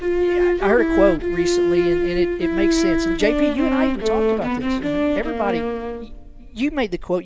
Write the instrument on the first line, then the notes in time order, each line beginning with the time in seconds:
viola
0.00 F4
0.59 G4
0.77 E4
1.21 F4
2.40 E4
3.19 D4
3.56 C4
4.01 A3
4.42 B3
4.61 C4
4.82 D4
5.24 A#3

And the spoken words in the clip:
I heard a quote recently, and, and it, it makes sense. And JP, you and I even talked about this. Mm-hmm. Everybody, you made the quote.